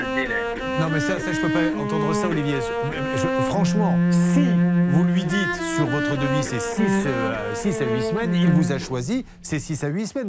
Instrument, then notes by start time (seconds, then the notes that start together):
cello
0.00 C4
0.26 A#3
0.59 C4
0.87 D4
1.20 D#4
1.72 G#3
2.33 A#3
2.94 C4
3.53 F3
5.29 F4
5.58 E4
5.86 D4
6.16 C4
6.48 A#3
6.76 G3
7.04 C4
7.34 A#3
7.64 A3
8.22 F3